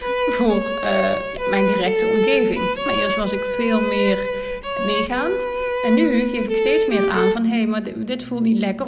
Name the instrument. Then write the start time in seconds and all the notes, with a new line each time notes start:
violin
0.01 B4
0.48 C#5
1.37 B4
1.84 A4
2.55 B4
2.76 C#5
3.22 B4
4.62 C#5
5.10 B4
6.48 A4
6.90 G4
7.14 A4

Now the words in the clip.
voor ja, mijn directe omgeving. Maar eerst was ik veel meer meegaand. En nu geef ik steeds meer aan van hé, hey, maar dit, voelt niet lekker